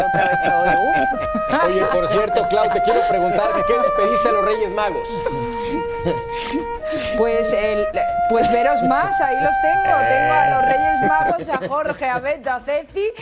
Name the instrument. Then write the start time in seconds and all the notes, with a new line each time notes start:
flute
0.00 G5
1.13 D#5
2.27 F5
3.40 D5
4.52 A#4
6.79 D#5
7.92 F5
9.06 G5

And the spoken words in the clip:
otra vez hoy. Uf. Oye, por cierto, Clau, te quiero preguntar, ¿qué le pediste a los Reyes Magos? Pues, el, pues veros más, ahí los tengo. Tengo a los Reyes Magos, a Jorge, a Beto, a Ceci